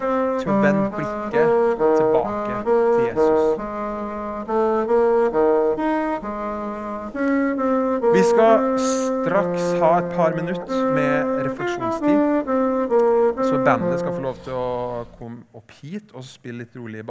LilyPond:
\new Staff \with { instrumentName = "bassoon" } { \time 4/4 \tempo 4 = 135 c'4 g4 gis4 ais4 | dis4 gis4 ais4 dis4 | gis2 a4 ais4 | dis4 dis'4 gis2 |
cis'4 c'4 ais4 c'4~ | c'4 f2. | c'2 f'8 e'8 d'4 | c'4 ais4 c'4 f4 | }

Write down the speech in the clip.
til å vende blikket tilbake til Jesus. Vi skal straks ha et par minutter med refleksjonstid. Så bandet skal få lov til å komme opp hit og spille litt rolig i